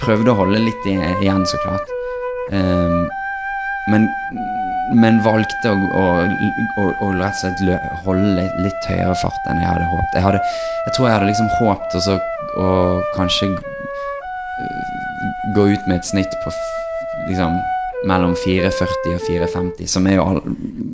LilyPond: \new Staff \with { instrumentName = "flute" } { \time 4/4 \tempo 4 = 97 b'4. c''8 d''4 b'4 | d''4 g''2 fis''4 | g''1~ | g''4 e''4. f''8 g''4~ |
g''8 f''8 e''4 f''4 e''4 | d''2 cis''4 fis''4~ | fis''2 e''2 | fis''4 b'4 c''4 a'4 | }